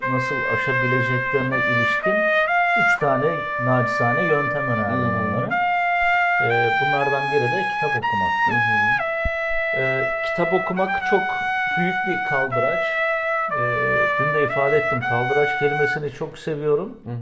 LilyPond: \new Staff \with { instrumentName = "trumpet" } { \time 4/4 \tempo 4 = 120 c''2. d''4 | dis''4 f''4 d''2~ | d''2. f''4~ | f''4 g''4 gis''2 |
ais''4 gis''4 e''2~ | e''4. fis''16 g''16 fis''2~ | fis''4 e''2 d''4~ | d''4 e''4 fis''2 | }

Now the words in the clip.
nasıl aşabileceklerine ilişkin üç tane nacizane yöntem önerdim Hmm. onlara. E, bunlardan biri de kitap okumaktı. E, kitap okumak çok büyük bir kaldıraç. E, dün de ifade ettim. Kaldıraç kelimesini çok seviyorum.